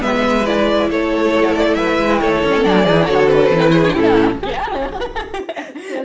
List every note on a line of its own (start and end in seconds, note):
0.00 0.90 G#3
0.00 0.44 B3
0.00 0.88 B4
0.00 0.46 E5
0.45 2.62 E4
0.45 0.90 D5
0.90 1.99 A3
0.90 1.77 A4
0.90 1.55 C#5
1.55 1.74 D5
1.74 2.21 B4
1.74 2.18 E5
1.99 2.20 G#3
2.21 2.43 A3
2.21 2.85 A4
2.21 2.64 C#5
2.43 2.65 C#4
2.62 2.86 F#3
2.62 2.84 D4
2.62 3.07 D5
2.85 3.08 E3
2.85 3.08 E4
2.85 3.05 G#4
3.05 3.50 D3
3.05 3.52 F#4
3.05 3.71 A4
3.05 3.29 C#5
3.29 3.94 B4
3.50 3.92 E3
3.50 3.86 E4
3.72 3.94 G#4
3.86 4.35 A2
3.86 3.95 D4
3.94 4.39 C#4
3.94 4.38 E4
3.94 4.40 A4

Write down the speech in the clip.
man echt eine ganze Folge draus Ich machen. glaube, da kann man sogar länger Sophia, als ich eine glaube, wir Folge. sehen uns wieder. Gerne.